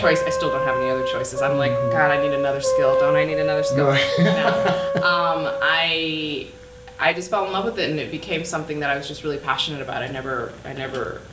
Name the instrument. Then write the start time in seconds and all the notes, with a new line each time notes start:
horn
0.00 C5
1.34 C#5
2.62 C5
3.28 C#5
5.86 B4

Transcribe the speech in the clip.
Choice. I still don't have any other choices. I'm like, God, I need another skill. Don't I need another skill? No. Um, I I just fell in love with it, and it became something that I was just really passionate about. I never I never.